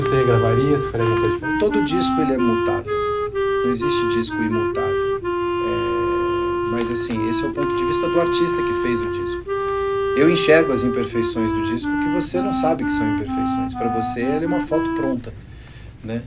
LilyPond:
\new Staff \with { instrumentName = "clarinet" } { \time 4/4 \tempo 4 = 127 g'2 f'4 dis'8 d'8 | c'4 f'4 gis'4 g'4 | f'4 dis'8 f'8 g'4 f'4~ | f'2. e'4 |
f'1 | g'2.~ g'8 f'8 | e'4 d'4 c'4 d'4 | c'4 b4 c'8 d'8 e'4 | }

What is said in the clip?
Você regravaria? Você faria alguma coisa diferente? Todo disco ele é mutável. Não existe disco imutável. É, mas assim, esse é o ponto de vista do artista que fez o disco. Eu enxergo as imperfeições do disco que você não sabe que são imperfeições. Para você, ele é uma foto pronta. Né?